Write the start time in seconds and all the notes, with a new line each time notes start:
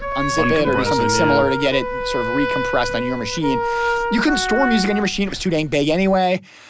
0.00 C#5
0.64 B4
0.84 A#4
1.70 B4
3.42 A#4
4.25 F#4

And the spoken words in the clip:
unzip it or do something similar yeah. to get it sort of recompressed on your machine. You couldn't store music on your machine; it was too dang big anyway.